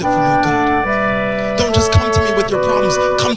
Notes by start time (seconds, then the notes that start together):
0.00 B3 D4 D5 G5
0.42 A3 F#5
0.83 G3 B4 E5
1.67 A3 A4 C#5
2.48 B3 F#4 B4 D5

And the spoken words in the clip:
it for your good. Don't just come to me with your problems, come